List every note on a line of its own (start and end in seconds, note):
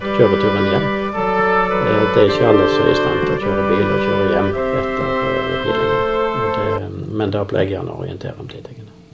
0.00 1.14 G3
0.00 1.13 G4
0.00 1.12 B4
0.00 4.52 D5
1.13 2.25 F#3
1.13 1.69 A4
1.13 2.26 A4
1.69 2.26 B4
2.25 3.39 D3
2.25 2.83 G4
2.25 3.40 C5
2.83 3.40 F#4
3.39 4.52 G3
3.39 5.66 G4
3.39 4.54 B4
4.52 5.65 C4
4.52 6.78 C5
4.52 5.65 E5
5.65 6.78 A3
5.65 6.78 A4
5.65 6.78 C5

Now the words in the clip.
kjøreturen hjem. Eh, det er ikke alle som er i stand til å kjøre bil og kjøre hjem etter eh, healingen. Det, men da pleier jeg gjerne å orientere om de tingene.